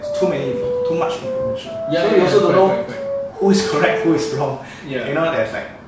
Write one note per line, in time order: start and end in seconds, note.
0.00 0.39 D5
0.39 1.21 B4
1.21 1.63 C5
1.64 2.27 E5
2.28 2.90 D5
2.91 3.33 C#5
3.35 4.61 A4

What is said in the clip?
too many, too much information. Yeah, so yeah, you also don't know who is correct, who is wrong. Yeah. You know, there's like